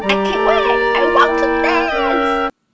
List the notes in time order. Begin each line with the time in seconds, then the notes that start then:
0.00 G3 G4 D5 A#5
0.32 A3
0.62 A#3
0.96 F4
1.26 E4 G5
1.90 C#4 A#4 E5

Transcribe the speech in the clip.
I can't wait, I want to dance。